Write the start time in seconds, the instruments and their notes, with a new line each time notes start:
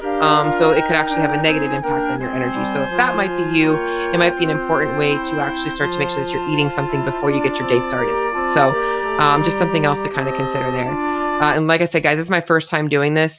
0.00 bassoon D4, clarinet G4, oboe A#4, flute F5
0.39 clarinet F4
0.73 clarinet D#4, bassoon D#4, flute G5
1.08 bassoon D4
1.45 bassoon C4, oboe G#4, flute G#5
1.82 bassoon A#3, clarinet D4, oboe A#4, flute G5
2.16 bassoon G#3, clarinet C4, oboe C5, flute G#5
2.53 bassoon G3
2.88 bassoon F3, clarinet F4
3.59 bassoon A#3, oboe C#5, flute G5
4.35 bassoon C4, oboe C5
5.06 clarinet E4
5.79 bassoon F3, clarinet F4, flute A5
6.51 bassoon F4
6.87 bassoon E4
7.22 bassoon D4, oboe D5
7.59 bassoon C4
7.95 bassoon A#3, clarinet G4, flute A#5
8.31 bassoon C4, clarinet F4, flute A5
8.67 bassoon A#3, clarinet G4, flute A#5
9.02 bassoon A3
9.39 bassoon G3
10.12 bassoon C4, oboe D#5, flute A5
10.85 bassoon D4, clarinet F4, oboe D5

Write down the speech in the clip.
Um, so it could actually have a negative impact on your energy. So if that might be you, it might be an important way to actually start to make sure that you're eating something before you get your day started. So um, just something else to kind of consider there. Uh, and like I said, guys, this is my first time doing this.